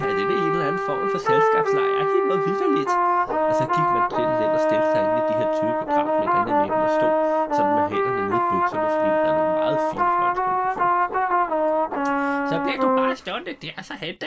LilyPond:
\new Staff \with { instrumentName = "trombone" } { \time 4/4 \tempo 4 = 146 g'2. a'4 | g'2. f'4 | dis'4 f'4 dis'2~ | dis'2~ dis'16 d'8 dis'8 f'8 d'16~ |
d'16 dis'2 d'4 g'8.~ | g'16 f'4 dis'2~ dis'8.~ | dis'16 f'4 fis'4 f'8. fis'8 f'8 | dis'4 cis'2 c'4 | }